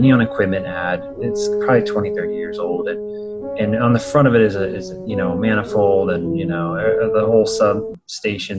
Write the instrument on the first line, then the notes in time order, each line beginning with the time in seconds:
tuba
0.01 C#4
1.17 G#3
3.41 C#4
4.53 F#3
5.09 B3
5.66 G#3
6.23 E3
6.80 A3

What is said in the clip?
neon equipment ad. It's probably 20, 30 years old. And, and on the front of it is a, is a, you know, manifold and, you know, the whole substation